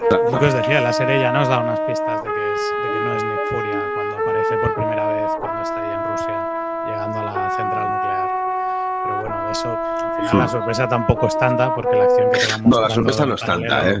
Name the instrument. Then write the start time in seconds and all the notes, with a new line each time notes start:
trombone
0.00 A#3
0.33 D#4
2.26 G#4
4.16 A4
4.76 D#4
5.44 E4
7.34 F#4
9.28 E4
11.15 D#4
11.82 B3